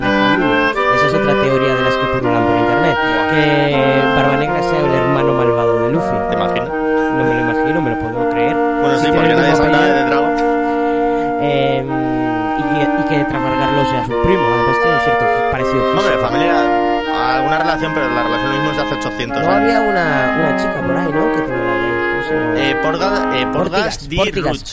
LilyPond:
<<
  \new Staff \with { instrumentName = "flute" } { \time 4/4 \tempo 4 = 81 g''4 d''4 dis''4 f''4 | g''4 f''4. dis''8 d''4 | dis''4 g''2 f''4~ | f''1 |
g''2 a''4 ais''4 | f''4 dis''4 f''4 g''4 | gis''2 f''4 dis''4 | cis''4 c''8 ais'4. gis'4 | }
  \new Staff \with { instrumentName = "oboe" } { \time 4/4 b'8 c''8 d''8 b'8 c''4 ais'4~ | ais'4 c''4 ais'8 a'8 ais'4~ | ais'1~ | ais'1~ |
ais'2 c''4 d''4~ | d''4 c''4 ais'2 | c''2 gis'2~ | gis'8 g'8 gis'4. g'8 dis'4 | }
  \new Staff \with { instrumentName = "clarinet" } { \time 4/4 d'4 g'2 f'4 | dis'4 c'4 f'2 | ais4 dis'2 d'4~ | d'1 |
dis'2. f'4 | ais'8 gis'8 g'4 f'4 dis'4~ | dis'2 cis'4 c'4 | cis'8 dis'8 f'4 dis'8. cis'16 c'4 | }
  \new Staff \with { instrumentName = "bassoon" } { \time 4/4 g8 a8 b8 g8 c'4 d'4 | dis'4 a4 f4 ais4 | fis8 f8 dis2 ais4~ | ais1 |
dis'4 d'4 c'4 ais4~ | ais4 c'4 d'4 dis'4 | gis2 cis'4 gis8 fis8 | f8 dis8 cis4 dis4 gis,4 | }
>>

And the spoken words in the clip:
de familia. Esa es otra teoría de las que purulan por internet. Buah. Que Barba Negra sea el hermano malvado de Luffy. ¿Te imaginas? No me lo imagino, me lo puedo creer. Bueno, Si sí, porque nadie sabe nada de Dragon. Eh, y, que, y que sea su primo. Además tienen cierto parecido físico. Hombre, familia, alguna relación, pero la relación lo mismo es de hace 800 No años. había una, una chica por ahí, ¿no? Que tenía la D. ¿Cómo se llama? Eh, Porga- eh, Porgas Portigas. Portigas.